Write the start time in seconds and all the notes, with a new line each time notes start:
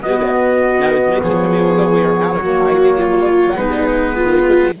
0.00 B3 F#4 D#5
1.22 F3 G#4 C#5
2.37 F#3 A#3 F#4
2.97 F4
3.55 G#3 B3 D#4 B4
4.15 F4